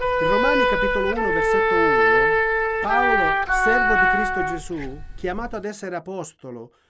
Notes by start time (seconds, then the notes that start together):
0.00 B4
1.16 A4
2.88 G4
3.47 F#4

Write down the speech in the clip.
In Romani capitolo 1, versetto 1, Paolo, servo di Cristo Gesù, chiamato ad essere apostolo,